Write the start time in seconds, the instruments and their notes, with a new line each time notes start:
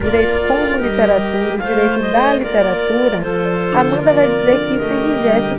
0.00 double bass A#3, cello F4, clarinet A#4 D5
0.79 double bass G3, cello G4, clarinet D#5
1.58 double bass A3, cello F4, clarinet C5 F5
2.01 clarinet D#5
2.41 double bass A#3, clarinet A#4 D5
3.19 double bass F3, clarinet A4 C5
3.97 double bass A#3, clarinet A#4
4.03 clarinet D5
4.78 double bass A3, cello G4, clarinet D#5
5.20 double bass G3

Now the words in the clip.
direito como literatura, o direito da literatura, Amanda vai dizer que isso enrijece o